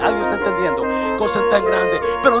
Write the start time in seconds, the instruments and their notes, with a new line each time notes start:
0.00 tuba A#3, trombone C#4, horn F4, trumpet A#4
0.19 tuba C4, trombone D#4
0.38 tuba C#4, trombone F4, horn A#4
0.79 tuba C4, trombone D#4, trumpet C5
1.01 horn A4
1.21 tuba A#3, trombone F4, horn A#4, trumpet C#5
1.59 tuba A3, horn C5, trumpet D#5
2.00 tuba A#3, horn A#4, trumpet C#5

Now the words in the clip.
¿Alguien está entendiendo? Cosa tan grande, pero